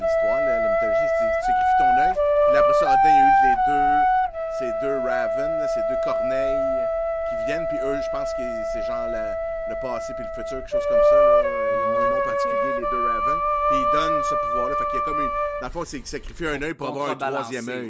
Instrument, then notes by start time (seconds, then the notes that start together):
flute
0.00 E5
1.42 F#5
2.14 D5
2.84 G5
3.55 F#5
4.26 E5
10.71 D5
11.42 C#5
12.81 D5